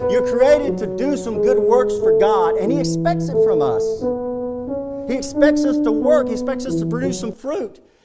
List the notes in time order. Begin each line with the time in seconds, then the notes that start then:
0.00 B3
0.65 F#3
1.33 G#3
2.00 A3
2.64 E3
3.32 A3
4.01 B3
4.67 C#4
5.34 D4
6.01 B3
6.67 E3
7.02 F#3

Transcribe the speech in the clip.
You're created to do some good works for God, and He expects it from us. He expects us to work. He expects us to produce some fruit.